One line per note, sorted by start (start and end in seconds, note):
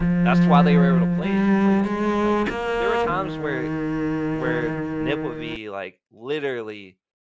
0.00 1.22 F3
1.22 1.84 G3
1.84 2.46 G#3
2.49 3.08 A#3
3.08 5.56 D#3